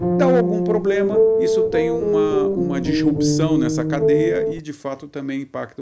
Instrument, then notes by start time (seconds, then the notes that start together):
tuba
0.00 F3
0.83 G3
1.12 A3
1.72 A#3
2.00 G#3
2.31 G3
2.55 F3
2.84 D#3
3.15 D3
3.42 D#3
3.98 A3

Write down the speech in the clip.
Dá algum problema, isso tem uma, uma disrupção nessa cadeia e de fato também impacta